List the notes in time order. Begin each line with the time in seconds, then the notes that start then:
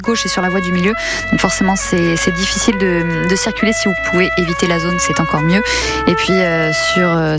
0.04 C#5
0.92 E5
1.79 C#5
2.70 B4
3.58 E5
4.47 C#5
5.36 B4
5.82 A4
6.26 E5